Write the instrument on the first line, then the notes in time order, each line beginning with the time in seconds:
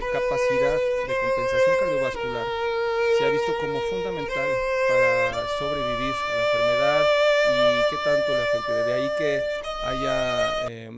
violin
0.00 B4
1.07 C5
2.14 A#4
4.28 C5
5.32 D5
9.64 D#5